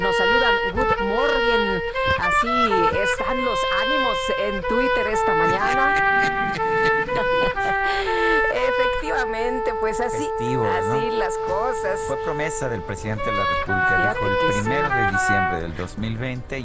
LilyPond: \new Staff \with { instrumentName = "oboe" } { \time 4/4 \tempo 4 = 123 ais'4. a'8 ais'2 | c''8 d''8 e''8 a'8 b'8 c''4.~ | c''4. b'4 a'4 g'8~ | g'4. a'4 b'4 g'8~ |
g'8 a'4 b'4 a'4.~ | a'1~ | a'2. cis''4 | fis'4 b'4 a'8 g'8 fis'4 | }